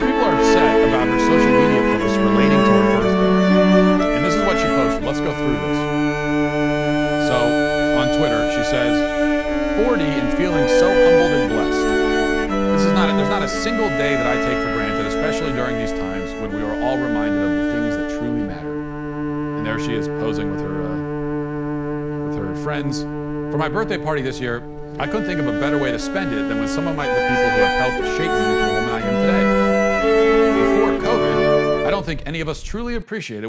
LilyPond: <<
  \new Staff \with { instrumentName = "violin" } { \time 4/4 \tempo 4 = 60 a'4 b'4 cis''4 d''4 | e''4 fis''2.~ | fis''2~ fis''8 g''4 fis''8~ | fis''8 e''2.~ e''8~ |
e''8 fis''2.~ fis''8~ | fis''1~ | fis''2. g''4 | fis''4 e''2 d''4 | }
  \new Staff \with { instrumentName = "violin" } { \time 4/4 e'2. fis'4 | a'1~ | a'2~ a'8 b'4 fis'8~ | fis'8 b'4 a'2~ a'8~ |
a'1~ | a'1~ | a'2. b'4 | fis'4 b'4 a'8 g'8 fis'4 | }
  \new Staff \with { instrumentName = "viola" } { \time 4/4 cis'4 b4 a4. d'8~ | d'8 cis'8 d'2.~ | d'1~ | d'4. cis'2~ cis'8~ |
cis'8 d'2.~ d'8~ | d'1~ | d'1~ | d'2 cis'4 a4 | }
  \new Staff \with { instrumentName = "cello" } { \time 4/4 a4 gis4 g4 fis4 | a4 d2.~ | d8 d'4 cis'4 b4 a8~ | a8 g4 a2~ a8~ |
a8 d'2 d4.~ | d1~ | d4 d'4 cis'4 b4 | a4 g4 a4 d4 | }
>>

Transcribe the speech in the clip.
of people are upset about her social media posts relating to her birthday. And this is what she posted. Let's go through this. So on Twitter, she says, 40 and feeling so humbled and blessed. This is not, there's not a single day that I take for granted, especially during these times when we are all reminded of the things that truly matter. And there she is posing with her uh, with her friends. For my birthday party this year, I couldn't think of a better way to spend it than with some of my, the people who have helped shape me into the woman I am today. Before COVID, I don't think any of us truly appreciated